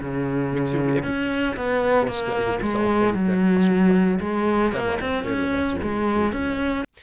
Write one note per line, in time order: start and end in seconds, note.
0.00 1.03 C#3
1.03 1.56 C#4
1.56 2.07 B3
2.07 2.59 A#3
2.61 3.13 G#3
3.13 4.19 F#3
4.20 4.72 G#3
4.72 4.98 A#3
5.00 5.23 C4
5.23 5.76 C#4
5.82 6.32 G#3
6.32 6.85 C#4